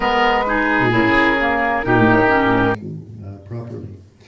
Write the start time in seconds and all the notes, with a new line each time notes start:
0.00 G#3 B3 A#4 B4
0.46 D#4 G#4
0.89 C#3 E4 A#4
1.40 A#3
1.83 D#3 D#4 G4
2.27 C#4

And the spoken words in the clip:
is we're not praying uh, properly.